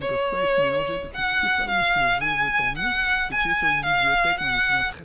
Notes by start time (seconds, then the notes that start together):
0.01 C#5
1.14 F#5
1.67 F5
2.20 G#5
2.75 F#5
3.31 G#5
3.82 F5
4.37 F#5